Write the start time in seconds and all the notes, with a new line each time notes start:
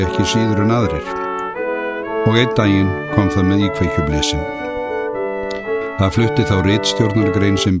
0.00 F#3 A3 C#4 F#4
0.77 B3 G#4
1.01 C#4 F#4 A4
1.54 G#3 B3 E4 B4
2.03 A3 C#5
2.53 D3 F#4 D5
3.05 D4 F#4 A4
3.59 C#4 E4 E5
4.09 D4 F#5
4.34 C#4
4.60 B3 B4
4.87 A3
5.13 G3 E5
5.63 A3 C#4 A4
6.15 D3 D4 F#5
6.64 G3 B4 E5
7.17 A3 C#4 A4
7.44 G4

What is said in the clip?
ekki síður en aðrir og einn daginn kom það með íkveikjublísin. Það flutti þá réttstjórnargrein sem